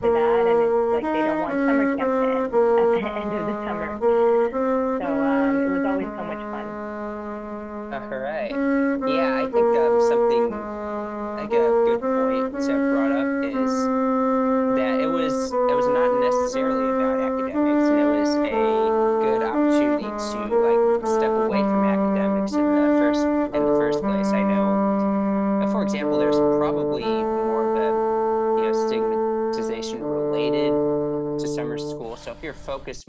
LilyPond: \new Staff \with { instrumentName = "bassoon" } { \time 4/4 \tempo 4 = 60 ais4 dis'8 cis'8 c'8 ais8 gis4 | ais8 c'8 cis'4 gis2~ | gis8 cis'8 c'8 ais4 gis4 ais8 | c'8 cis'4 c'2 b8~ |
b8 c'4 d'4 a4 d'8 | gis8 ais8 a8 g4 d'4 d8 | g2 d4 a4~ | a2 d2 | }